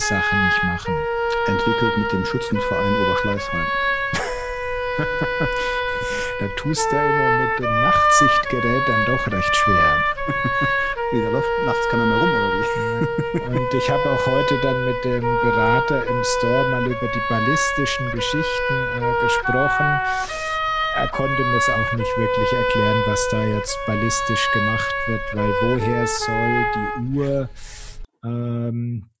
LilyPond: \new Staff \with { instrumentName = "oboe" } { \time 4/4 \tempo 4 = 71 gis'4 ais'2 b'4 | cis''4 b'2. | a'4 d''4 cis''4 d''4 | cis''4 ais'2. |
b'2 ais'4 b'4 | cis''4. b'4 ais'8 fis'4 | dis''4 cis''4 b'2 | cis''2 b'8 a'8 gis'4 | }